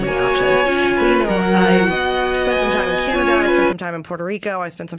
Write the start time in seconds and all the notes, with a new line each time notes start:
0.00 A#3 F#4 C#5 G#5
0.36 B3
0.65 C#4 F4
0.96 B4
1.25 F#3 F#4 A#4 F#5
1.88 B3 D#5
2.50 G#5
3.12 C#4 F4 C#5
3.46 B4